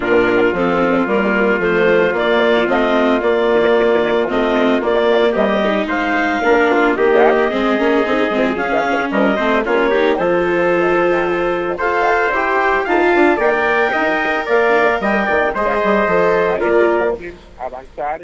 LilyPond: <<
  \new Staff \with { instrumentName = "clarinet" } { \time 4/4 \tempo 4 = 112 ais'4 a'4 ais'4 c''4 | d''4 dis''4 d''2 | dis''4 d''4 dis''4 f''4~ | f''4 dis''2. |
f''4 dis''4 cis''4 c''4~ | c''2 f''4 g''4 | a''4 g''2 f''4 | g''4 dis''2 d''4 | }
  \new Staff \with { instrumentName = "trumpet" } { \time 4/4 f'1~ | f'1~ | f'2 g'4 c''4 | ais'8 f'8 g'4 gis'2~ |
gis'4 ais'8 c''8 f'8 g'8 a'4~ | a'2 c''2 | f''4 d''4 dis''4 d''4 | dis''8 d''8 c''2 ais'4 | }
  \new Staff \with { instrumentName = "viola" } { \time 4/4 d'4 c'4 ais4 a4 | ais4 c'4 ais2 | c'4 ais4. dis'4. | d'4 ais4 c'8 cis'8 dis'8 c'8 |
cis'4. c'8 cis'8 dis'8 f'4~ | f'2 a'4 g'4 | f'4 ais'2.~ | ais'4 gis'4 a'4 f'4 | }
  \new Staff \with { instrumentName = "bassoon" } { \time 4/4 ais,4 f4 g4 f4 | ais4 a4 ais2 | a4 ais4 g4 gis4 | ais4 dis4 gis8 ais8 c'8 gis8 |
cis'4 g8 a8 ais4 f4~ | f2 f'4 e'4 | dis'8 d'8 ais4 dis'4 ais4 | g8 dis8 gis8 g8 f4 ais4 | }
>>